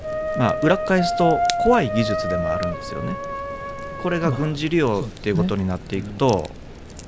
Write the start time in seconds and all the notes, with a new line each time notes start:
0.00 D#5
0.95 F5
1.82 D#5
2.71 C#5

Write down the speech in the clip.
まあ裏返すと怖い技術でもあるんですよね。これが軍事利用っていうことになっていくと